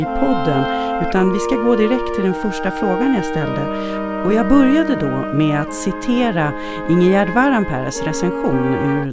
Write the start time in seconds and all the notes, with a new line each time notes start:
0.00 A3 C4 C5 F5
1.13 A#3 F4 A#4 D5
2.27 D#3 D#4 G5
3.40 G3 D#5
5.66 G#3 G#4 C5
7.92 A#3 C#4 C#5
8.49 G4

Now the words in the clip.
i podden, utan vi ska gå direkt till den första frågan jag ställde. Och jag började då med att citera Ingegerd Varanpäres recension ur